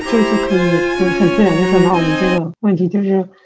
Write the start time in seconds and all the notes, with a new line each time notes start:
0.00 E4 G4 C5 A#5
0.49 F4 G#5
0.96 C#4 C#5
1.45 F#3 F#4 A#5
1.92 C4 D#4 D#5 G#5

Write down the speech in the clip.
这就可以就是很自然的转到我们这个问题，就是